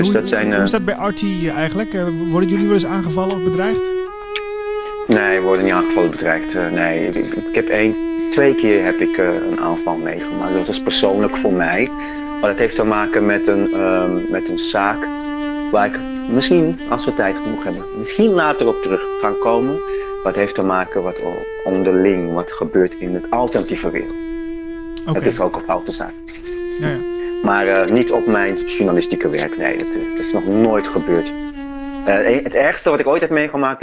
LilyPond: \new Staff \with { instrumentName = "viola" } { \time 4/4 \tempo 4 = 59 b4 dis'4 e'4 fis'4 | gis'4 fis'8 e'8 dis'4 e'4~ | e'2 d'8 c'4 d'8~ | d'8 e'2 d'4 c'8~ |
c'8 d'4 g'2~ g'8~ | g'8 a'2 e'4.~ | e'2 f'2~ | f'4 e'4 d'4 cis'4 | }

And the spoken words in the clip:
hoe, dat zijn, hoe, hoe, is dat bij RT eigenlijk? Uh, worden jullie wel eens aangevallen of bedreigd? Nee, we worden niet aangevallen of bedreigd. Uh, nee, ik, ik, heb één, twee keer heb ik een aanval meegemaakt. Dat was persoonlijk voor mij. Maar dat heeft te maken met een, um, met een zaak Waar ik misschien, als we tijd genoeg hebben, misschien later op terug gaan komen. Wat heeft te maken wat onderling, wat gebeurt in het alternatieve wereld. Okay. Het is ook een foute zaak. Ja, ja. Maar uh, niet op mijn journalistieke werk. Nee, dat is, dat is nog nooit gebeurd. Uh, het ergste wat ik ooit heb meegemaakt